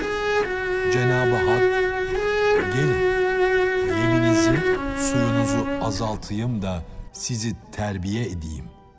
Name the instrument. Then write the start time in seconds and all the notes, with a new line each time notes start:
cello
0.00 G#4
0.44 F#4
2.15 G#4
2.61 F#4
3.89 E4
4.56 F#4
4.75 C#4